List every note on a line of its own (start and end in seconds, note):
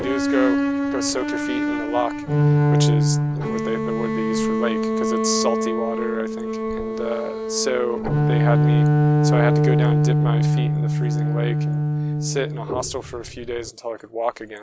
0.00 1.14 C#4
1.14 2.27 D4
2.27 3.42 D3
3.44 8.05 A3
8.08 12.69 D3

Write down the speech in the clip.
do is go go soak your feet in the loch, which is what they, the word they use for lake because it's salty water, I think. And uh, so they had me. So I had to go down, dip my feet in the freezing lake, and sit in a hostel for a few days until I could walk again.